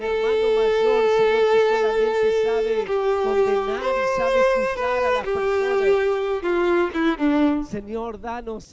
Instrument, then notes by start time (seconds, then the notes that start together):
violin
0.00 A4
2.87 G4
3.81 C5
4.76 B4
5.24 G4
6.42 F4
6.94 E4
7.17 D4